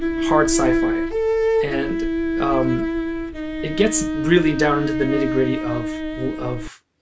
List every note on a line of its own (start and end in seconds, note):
0.00 1.11 E4
1.11 1.66 A4
1.69 3.33 E4
3.33 6.66 D#4